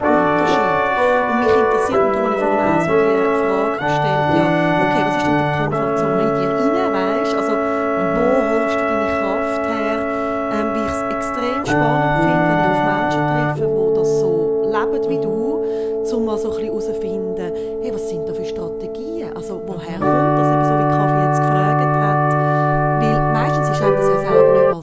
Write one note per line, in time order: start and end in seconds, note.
0.00 0.47 D4
0.00 1.91 F#4
0.00 0.94 A4
0.00 1.92 D5
0.49 0.96 C#4
0.96 1.42 B3
0.96 2.84 B4
1.42 1.90 A3
1.91 2.63 G3
1.91 2.39 E4
1.91 3.78 E5
2.39 2.86 D4
2.64 2.87 E3
2.84 3.80 A3
2.84 3.80 C#4
2.84 23.79 A4
3.78 4.27 D3
3.78 5.70 D4
3.78 5.69 F#5
4.29 4.76 E3
4.76 5.23 F#3
5.23 5.69 D3
5.69 11.64 A3
5.69 11.67 C#4
5.69 11.65 E5
11.66 12.14 D3
11.66 13.56 D4
11.66 13.55 F#5
12.14 12.62 E3
12.62 13.08 F#3
13.08 13.56 D3
13.55 19.98 A3
13.55 19.99 C#4
13.55 19.97 E5
19.98 23.79 D3
19.98 23.80 F#4
19.98 24.73 D5
23.79 24.29 G3
23.79 24.73 G4
23.79 24.27 B4
24.29 24.73 A3
24.29 24.73 C5